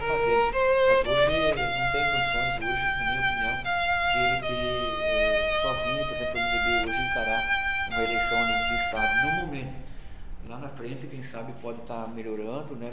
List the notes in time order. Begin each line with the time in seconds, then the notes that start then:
0.00 A#4
0.52 C5
1.05 D5
1.28 D#5
1.56 F5
2.61 G5
3.64 F5
4.41 D#5
6.34 F5
6.86 G5
7.90 F5
8.96 G5